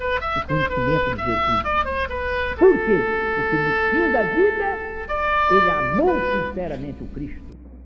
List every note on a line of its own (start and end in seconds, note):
0.00 0.20 B4
0.20 0.44 E5
0.48 0.69 C5
0.69 1.15 B4
1.17 1.64 E5
1.64 1.85 D5
1.85 2.08 C5
2.09 2.56 B4
2.57 5.08 A4
5.08 6.01 D5
6.06 6.52 B4